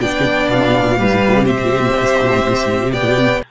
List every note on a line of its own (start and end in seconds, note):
0.00 0.98 B3
0.00 0.96 D4
0.00 0.98 D5
0.00 0.49 G5
0.51 1.46 F5
0.96 1.46 G3
0.96 3.40 G4
0.96 1.44 B4
1.44 2.92 C4
1.44 2.91 C5
1.44 2.92 E5
2.92 3.42 B3
2.92 3.40 D5
2.92 3.41 G5